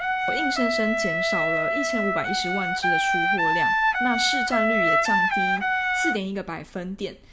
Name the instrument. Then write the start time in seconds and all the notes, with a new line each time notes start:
trumpet
0.00 F#5
0.56 E5
2.23 F#5
2.82 G5
3.38 A5
3.94 F#5
4.50 E5
5.05 A5
5.31 G5
5.60 F#5